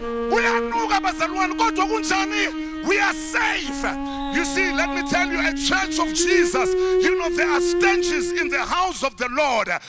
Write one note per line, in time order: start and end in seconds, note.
0.00 0.72 A#3
0.74 3.63 D#4
3.63 5.80 C#4
5.82 6.18 D#4
6.18 6.51 F4
6.51 7.21 F#4
7.21 8.66 F4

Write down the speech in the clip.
Kuyanuka bazalwane kodwa kunjani? We are safe. You see, let me tell you, a church of Jesus, you know, there are stenches in the house of the Lord.